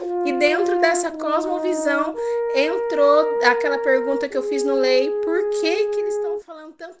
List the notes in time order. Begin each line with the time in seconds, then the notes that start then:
0.00 F4
1.09 D#4
2.14 A#4
4.31 G#4